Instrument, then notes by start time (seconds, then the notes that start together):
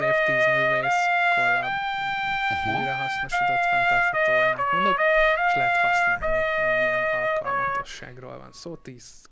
trumpet
0.00 D#5
0.82 F5
1.62 G5
3.31 F5
4.13 D#5
4.57 C#5
4.97 D#5
5.36 F5
6.21 D#5
7.44 C#5